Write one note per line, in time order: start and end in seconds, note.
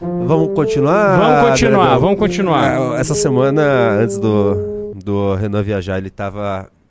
0.01 0.32 F3
0.32 0.60 G3
0.60 0.89 A3
0.89 1.20 F3
1.24 1.55 A#3
1.55 1.86 G#3
1.88 2.18 G3
2.18 2.45 F3
2.45 3.06 D#3
3.08 3.70 G#3
3.71 4.32 G3
4.32 4.93 G#3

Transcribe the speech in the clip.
Vamos continuar? vamos continuar, vamos continuar. Ah, Essa semana, antes do, do Renan viajar, ele tava.